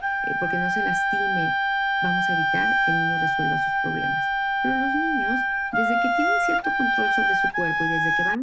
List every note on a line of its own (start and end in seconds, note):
0.00 5.72 G5
5.72 6.61 F5
6.63 7.51 G5
7.52 8.35 G#5